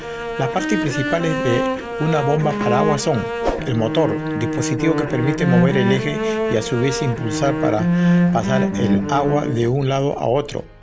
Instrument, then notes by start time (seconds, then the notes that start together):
cello
0.00 A#3
0.57 D#4
0.90 D4
1.18 C4
1.79 A#3
2.41 G#3
2.98 A#3
3.59 D#3
4.78 D3
5.09 D#3
5.38 F3
5.71 G3
5.98 A3
6.56 A#3
7.17 D#3
7.78 F3
8.43 G3
8.71 G2
9.01 D3